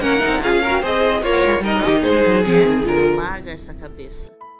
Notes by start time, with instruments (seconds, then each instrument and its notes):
0.00 cello A#3, viola C#4, violin A#4 F#5
0.19 viola D#4
0.26 cello C4
0.42 cello C#4, viola F4, violin G#4 F5
0.62 viola F#4, violin A#4
0.80 cello C4, viola G#4, violin C5 D#5
1.21 cello A#3, violin F4 C#5, viola A#4
1.44 cello G#3
1.60 cello G3, viola D#4, violin A#4 D#5
1.84 cello D#3, violin G4
2.00 cello G#3, violin G#4 C5
2.26 cello F#3
2.43 cello F3, viola C4, violin G#4
2.62 cello D#3
2.83 cello D3, viola F4, violin A#4